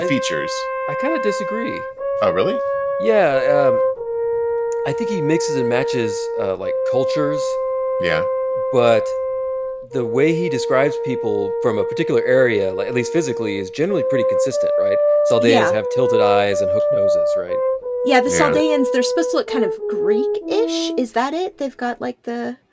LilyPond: \new Staff \with { instrumentName = "horn" } { \time 4/4 \tempo 4 = 91 c''2. cis''4~ | cis''4 c''4 ais'2~ | ais'2 c''2~ | c''2. ais'4~ |
ais'1~ | ais'4 c''4 d''4. c''8 | b'4 d''4. c''8 b'4~ | b'4. a'8 gis'4 e'4 | }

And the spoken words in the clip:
to I- features. I kind of disagree. Oh, really? Yeah, um, I think he mixes and matches uh, like cultures, Yeah. but the way he describes people from a particular area, like at least physically, is generally pretty consistent, right? Saldeans Yeah. have tilted eyes and hooked noses, right? Yeah, the Yeah. Saldeans, they're supposed to look kind of Greek ish. Is that it? They've got like the.